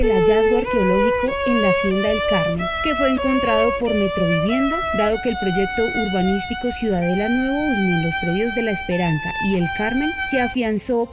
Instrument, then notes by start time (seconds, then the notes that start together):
violin
0.01 A4
0.64 B4
1.27 C#5
1.90 D5
2.59 E5
3.17 C#5
3.86 D5
4.49 E5
5.12 F#5
7.00 G5
8.90 A5
9.59 G5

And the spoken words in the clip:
el hallazgo arqueológico en la Hacienda del Carmen, que fue encontrado por Metrovivienda, dado que el proyecto urbanístico Ciudadela Nuevo Usme en los predios de La Esperanza y el Carmen se afianzó